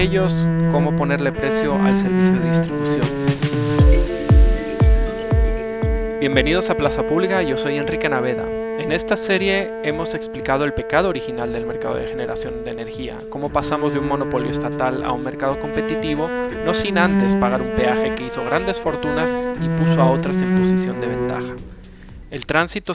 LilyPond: \new Staff \with { instrumentName = "cello" } { \time 4/4 \tempo 4 = 89 e2 a8 g8 fis8 e8 | d8 cis8 d4 a2~ | a1~ | a1~ |
a1 | d2. a4 | b8 a8 g4 a4 ais4 | b4 e4 fis4 b,4 | }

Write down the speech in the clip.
ellos, cómo ponerle precio al servicio de distribución. Bienvenidos a Plaza Pública, yo soy Enrique Naveda. En esta serie hemos explicado el pecado original del mercado de generación de energía, cómo pasamos de un monopolio estatal a un mercado competitivo, no sin antes pagar un peaje que hizo grandes fortunas y puso a otras en posición de ventaja. El tránsito